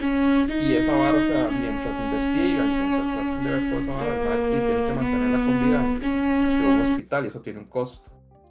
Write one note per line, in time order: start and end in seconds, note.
0.00 0.48 C#4
0.48 1.48 D#4
1.48 3.98 C#4
4.00 5.00 A#3
5.00 6.00 B3
6.02 7.00 C#4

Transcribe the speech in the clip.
Y esa vara, o sea, mientras investigan y mientras tratan de ver toda esa vara, el mae y tienen que mantenerla con vida en, en un hospital y eso tiene un costo.